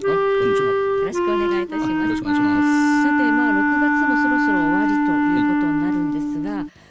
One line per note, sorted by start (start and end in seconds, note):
0.00 1.11 G4
1.11 1.67 F4
1.67 2.22 D#4
2.22 6.67 D4